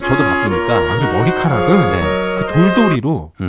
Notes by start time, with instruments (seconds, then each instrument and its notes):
0.00 bassoon C#4, clarinet F4, oboe G#4, flute C#5
0.49 bassoon A#3, oboe A#4
0.98 bassoon D#4, clarinet F#4, flute F#5
1.24 oboe C5
1.46 bassoon F3, clarinet G#4, oboe C#5, flute F5
1.98 bassoon F#3, clarinet A#4, flute D#5
2.46 bassoon G#3, clarinet G#4, oboe C5
2.72 clarinet F#4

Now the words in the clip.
저도 바쁘니까. 아 그리고 머리카락은 네. 그 돌돌이로 음.